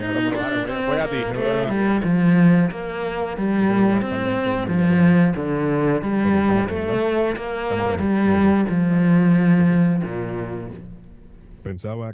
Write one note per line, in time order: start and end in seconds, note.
0.00 0.33 D#4
0.35 0.67 D4
0.67 1.01 C4
1.01 1.34 A#3
1.35 1.68 A3
1.68 2.01 G3
2.03 2.70 F3
2.71 3.37 A#3
3.37 4.01 G3
4.01 4.67 C4
4.67 5.34 F3
5.35 6.02 D3
6.02 6.68 G3
6.69 7.35 A3
7.36 7.98 A#3
7.98 8.65 G3
8.68 10.02 F3
10.03 10.70 A#2